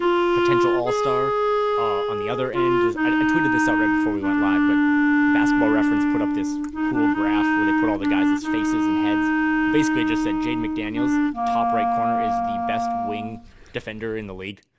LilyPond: \new Staff \with { instrumentName = "clarinet" } { \time 4/4 \tempo 4 = 143 f'2 gis'2~ | gis'2 f'4 dis'4~ | dis'2 d'2~ | d'1 |
dis'8 d'8 dis'2 d'4 | dis'1~ | dis'2 d'4 ais4~ | ais1 | }